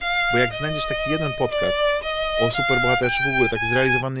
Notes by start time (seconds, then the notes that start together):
0.00 F5
0.50 D#5
1.51 D5
2.01 D#5
2.53 F5
3.02 G5
3.54 G#5